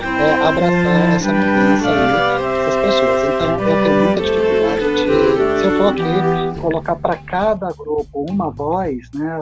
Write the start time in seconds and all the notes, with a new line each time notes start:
0.00 C4 E4 C5 G5
0.60 F3 F4 A5
0.90 E4
1.19 G3 D4 B4 G5
1.79 A3 D5 F5
2.09 B3 G4
2.36 C4 C5 E5
3.58 G3 B4 D5
4.17 A3 A4 C5
4.46 F#4
4.60 E4
4.79 B3 D4 B4
5.06 C4 E4 G4
5.33 A3 D4 A4
5.65 D4 F#4
5.83 C4
5.94 E3 B3 G4